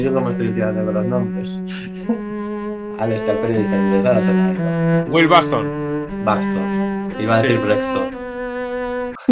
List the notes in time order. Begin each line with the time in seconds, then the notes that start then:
0.01 F#3
2.03 G#3
3.02 A3
3.56 G3
4.04 F#3
4.57 E3
5.06 D3
6.08 G3
7.13 C4
8.12 B3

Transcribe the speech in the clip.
yo como estoy tirando con los nombres. Al está el periodista inglés, ahora se me ha ido. Will Baston. Baxton. Iba a decir Brexton.